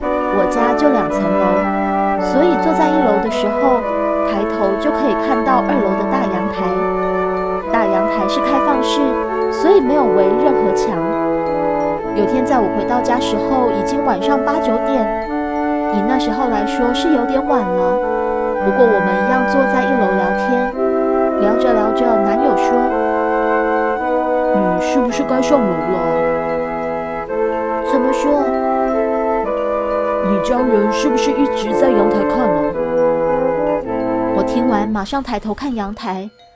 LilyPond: <<
  \new Staff \with { instrumentName = "flute" } { \time 4/4 \tempo 4 = 55 d''4 e''4 fis''4 e''8 d''8 | cis''2 d''4 e''8 d''8 | cis''4 b'2 a'4~ | a'4 e''4 fis''2~ |
fis''4 g''2 e''8 dis''8 | e''8 fis''2~ fis''8 e''4~ | e''4 c''4 e''4 d''4 | c''8 b'8 c''4 b'4 a'4 | }
  \new Staff \with { instrumentName = "flute" } { \time 4/4 fis'4 b'8 g'8 a'4 b'4 | a'2. b'4~ | b'8 a'4. gis'4 e'4~ | e'4 a'2. |
b'2. g'8 fis'8 | g'4 c''4 b'4 gis'4~ | gis'4 a'4 g'8 a'8 b'4 | a'2 gis'4 e'4 | }
  \new Staff \with { instrumentName = "horn" } { \time 4/4 d'2~ d'8 cis'8 b8 e'8~ | e'2 fis'4 e'4~ | e'8 fis'16 g'16 fis'4 e'8 d'8 cis'4~ | cis'2 d'2~ |
d'2. e'4~ | e'2 dis'4 b4~ | b4 e'2.~ | e'4 f'8 d'8 b8 c'16 d'16 c'4 | }
  \new Staff \with { instrumentName = "bassoon" } { \time 4/4 b8 a8 g4 fis4 gis4 | a4 g4 fis4 gis4 | a4 d4 e4 a,4~ | a,4 a4 d'4 cis'4 |
b8 a8 g2 c'4~ | c'8 b8 a4 b4 e4~ | e4 a8 b8 c'4 gis4 | a4 d4 e4 a,4 | }
>>